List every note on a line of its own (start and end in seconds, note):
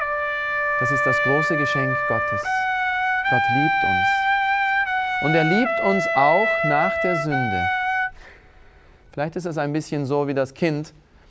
0.00 2.43 D5
2.44 3.24 F#5
3.24 4.86 G5
4.86 5.65 F#5
5.65 7.27 E5
7.30 8.11 F#5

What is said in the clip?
Das ist das große Geschenk Gottes. Gott liebt uns. Und er liebt uns auch nach der Sünde. Vielleicht ist es ein bisschen so wie das Kind,